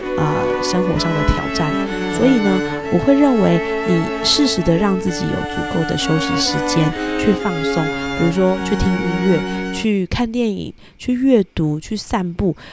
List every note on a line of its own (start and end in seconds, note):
0.00 0.93 B3
0.00 1.41 D4
0.00 0.94 F#4
0.00 0.96 B4
0.93 1.40 G#3
0.93 1.41 B4
0.93 1.86 E5
1.41 1.67 A3
1.41 1.88 C#4
1.41 5.99 A4
1.67 1.89 G3
1.86 2.12 F#3
1.86 2.81 D4
1.86 2.80 F#5
2.12 2.35 E3
2.37 2.84 D3
2.81 5.06 A3
2.81 5.03 C#4
2.81 5.05 E5
5.05 5.97 D4
5.05 5.99 D4
5.05 7.39 F#5
5.97 6.43 A#3
5.97 6.45 C#4
5.97 6.46 C#5
6.43 6.90 B3
6.43 6.92 D4
6.43 6.92 B4
6.92 7.41 C4
6.92 7.38 D#4
6.92 8.33 G#4
7.38 9.84 C#4
7.38 7.87 C#4
7.38 8.33 F5
7.87 8.34 C#3
8.34 9.85 F#3
8.34 9.85 A#4
8.34 9.85 F#5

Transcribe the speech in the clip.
呃，生活上的挑战，所以呢，我会认为你适时的让自己有足够的休息时间去放松，比如说去听音乐、去看电影、去阅读、去散步。